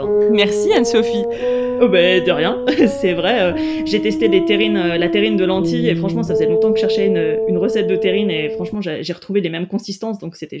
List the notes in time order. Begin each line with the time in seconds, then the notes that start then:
0.01 G#3
0.70 A#3
1.39 B3
2.79 C#4
3.50 D#4
4.19 E4
5.56 E3
6.27 A3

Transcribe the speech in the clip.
Hein. Merci Anne-Sophie. Oh ben de rien, c'est vrai. Euh, j'ai testé terrines, euh, la terrine de lentilles et franchement, ça faisait longtemps que je cherchais une, une recette de terrine et franchement, j'ai retrouvé les mêmes consistances, donc c'était